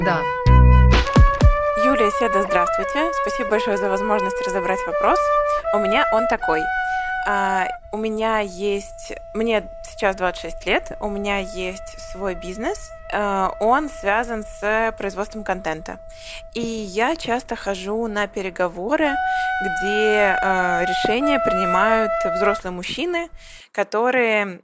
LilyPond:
\new Staff \with { instrumentName = "flute" } { \time 4/4 \tempo 4 = 85 b'4. cis''8 d''4 cis''8 d''16 e''16 | cis''4 b'2 d''4 | e''4 fis''2 e''4~ | e''1~ |
e''1~ | e''1~ | e''2. fis''4~ | fis''2 e''2 | }